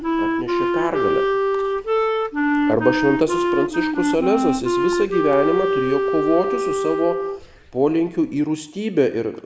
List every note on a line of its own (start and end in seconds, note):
0.00 0.44 E4
0.44 0.90 F4
0.91 1.83 G4
1.84 2.30 A4
2.31 2.76 D4
2.76 3.22 D#4
3.26 3.70 F4
3.70 3.93 D#4
3.93 4.16 D4
4.17 4.62 C4
4.62 5.08 F4
5.08 7.39 G4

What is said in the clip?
atnešė pergalę. Arba šventasis Pranciškus Alezas, jis visą gyvenimą turėjo kovoti su savo polinkiu į rūstybę ir